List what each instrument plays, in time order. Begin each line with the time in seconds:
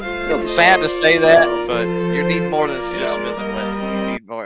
0.00 cello A3, viola F4, violin C5 F5
0.46 violin D#5
0.84 cello A#3, violin D5
1.27 violin A#4
1.69 cello F3, violin A4 C5
2.51 cello A#3, violin A#4 D5
2.95 cello G#3
3.36 cello G3, viola A#3, violin D#5
3.79 viola C4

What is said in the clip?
it'll be sad tough. to say that, um, but you need more than yeah. just Smith and Wesson. You need more.